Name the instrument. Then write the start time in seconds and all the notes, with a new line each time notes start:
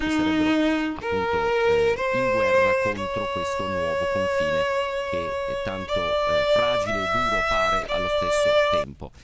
violin
0.00 D#4
1.01 A#4
1.96 C5
2.96 C#5
5.87 D5
6.85 E5
7.88 D5